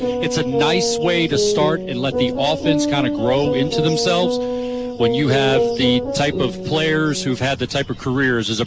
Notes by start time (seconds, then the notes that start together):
0.00 B3
0.51 A#3
1.31 G#3
1.57 F#3
2.12 B3
2.34 C#4
2.64 D4
3.16 C#4
3.43 B3
3.71 A#3
4.21 B3
4.98 A#3
5.27 G#3
5.52 A#3
5.80 B3
6.04 C#4
6.33 F#3